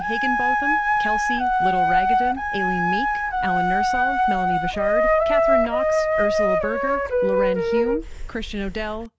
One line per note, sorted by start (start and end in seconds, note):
0.00 1.38 G#5
1.38 2.32 F#5
2.36 3.30 G#5
3.30 4.72 F#5
4.73 5.19 D#5
5.19 5.66 E5
5.69 6.61 D#5
6.61 7.08 C#5
7.10 7.54 B4
7.54 8.02 A#4